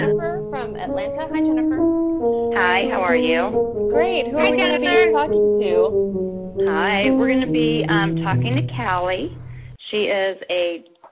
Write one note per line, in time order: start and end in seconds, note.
0.00 0.86 G#3
0.86 1.30 C#4
1.30 1.74 D#4
1.77 2.20 E4
2.20 3.07 A#3
3.07 3.51 B3
3.52 3.73 A#3
3.73 3.91 G#3
3.91 4.35 A#3
4.37 4.90 B3
4.90 5.23 A3
5.27 5.69 G#3
5.69 5.90 A3
5.90 6.12 G3
6.12 6.55 F#3
6.55 6.99 G3
7.02 7.44 C4
7.44 7.87 D#3
7.87 8.30 E3
8.30 8.74 B2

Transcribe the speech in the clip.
Jennifer from Atlanta. Hi, Jennifer. Hi, how are you? Great. Who are Hi, we going to be talking to? Hi, we're going to be um, talking to Callie. She is a